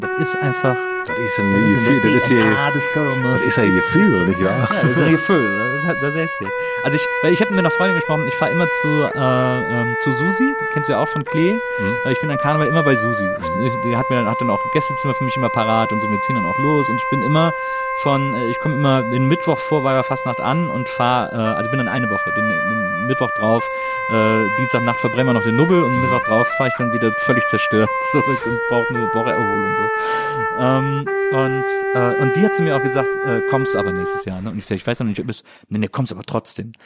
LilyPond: \new Staff \with { instrumentName = "trumpet" } { \time 4/4 \tempo 4 = 56 fis'4 b'2 ais'4 | cis''2 b'4 ais'8 b'8~ | b'8 a'2 b'4 d''8~ | d''8 c''2.~ c''8~ |
c''1 | d''2 c''4. ais'8 | c''8 d''16 e''16 d''4 c''8 ais'8 a'4~ | a'4 g'2. | }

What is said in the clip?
Das ist einfach, Das ist ein das Gefühl, das ist ja, des das ist ja Gefühl, nicht wahr? Ja, das ist ein Gefühl, das, ist- das heißt jetzt. Also ich, weil ich habe mit einer Freundin gesprochen, ich fahre immer zu äh, ähm, zu Susi, die kennst du ja auch von Klee. Äh, Ich bin an Karneval immer bei Susi. Ich, Die hat mir dann hat dann auch ein Gästezimmer für mich immer parat und so. Wir ziehen dann auch los und ich bin immer von, äh, ich komme immer den Mittwoch vor Weiberfastnacht an und fahre, äh, also bin dann eine Woche, den, den Mittwoch drauf, äh, Dienstagnacht verbrennen wir noch den Nubbel und Mittwoch drauf fahre ich dann wieder völlig zerstört zurück und brauche eine Woche Erholung so. Ähm, und, äh, und die hat zu mir auch gesagt, äh, kommst aber nächstes Jahr, ne? Und ich sage, ich weiß noch nicht, ob es, nee, nee, kommst aber trotzdem.